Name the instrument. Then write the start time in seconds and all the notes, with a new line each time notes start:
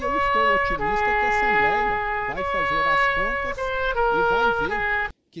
oboe
0.00 C#5
0.79 G#4
2.35 C#5
3.57 C5
3.95 A#4
4.69 G#4